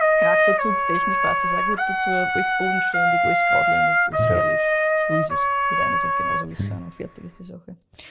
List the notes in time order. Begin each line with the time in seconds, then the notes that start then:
0.00 D#5
0.58 C#5
1.76 F#5
2.93 F5
4.12 D#5
5.29 C#5